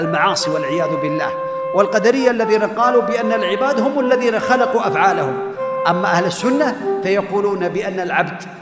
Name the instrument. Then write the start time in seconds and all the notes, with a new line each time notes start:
saxophone
0.00 D5
0.39 C5
2.15 A#4
2.36 A4
2.79 D5
3.19 C5
3.96 B4
4.38 C5
4.80 G4
5.55 C5
6.38 B4
6.78 G4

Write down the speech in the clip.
المعاصي والعياذ بالله. والقدرية الذين قالوا بأن العباد هم الذين خلقوا أفعالهم. أما أهل السنة فيقولون بأن العبد